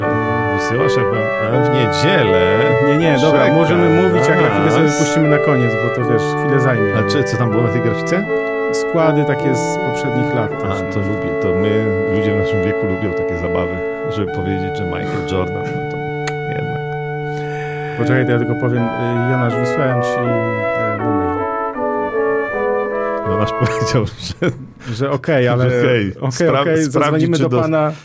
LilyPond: <<
  \new Staff \with { instrumentName = "trumpet" } { \time 4/4 \tempo 4 = 80 d''4. e''8 fis''4 e''4 | g''4 fis''8 e''8 fis''4 e''4 | d''2 e''2 | fis''2 e''2~ |
e''2. fis''4~ | fis''1~ | fis''4 g''8 fis''8 e''8 d''8 e''4 | a'4 d''2 cis''4 | }
  \new Staff \with { instrumentName = "horn" } { \time 4/4 a'4 b'8 cis''8 d''4 cis''4 | d''4 a'4. d''4 cis''8 | a'4 b'2 a'4~ | a'1~ |
a'1~ | a'1~ | a'2 b'2 | a'4 gis'8 a'8 b'4 a'4 | }
  \new Staff \with { instrumentName = "trombone" } { \time 4/4 fis'4 g'4 a'2 | d'4 a'2 g'4 | fis'4 g'2 cis'4 | d'2 cis'2~ |
cis'2. d'4~ | d'1~ | d'4 e'4 gis'8 fis'8 e'4 | fis'8 e'8 d'8 cis'8 b8 e'4. | }
  \new Staff \with { instrumentName = "tuba" } { \time 4/4 d'4 g4 d4 a4 | b4 cis'4 d'4 a4 | d4 g4 e4 a4 | d8 e8 fis8 d8 a2~ |
a2. d4~ | d1 | d'4 cis'4 b4 cis'4 | d'8 cis'8 b8 a8 gis4 a4 | }
>>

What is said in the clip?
E, bo... Wysyłasz, ja powiem, a w niedzielę. Nie, nie, dobra, możemy mówić, a grafikę sobie wypuścimy na koniec, bo to wiesz, chwilę zajmie. A no. czy, co tam było na tej grafice? Składy takie z poprzednich lat. Też, a, no. to lubię. To my, ludzie w naszym wieku lubią takie zabawy, żeby powiedzieć, że Michael Jordan, no to jednak. Poczekaj, to ja tylko powiem, y, Jonasz, wysłałem ci y, na maila. Jonasz powiedział, że, że okej, okay, ale że okay, okay, Spra okay, zadzwonimy do, pana.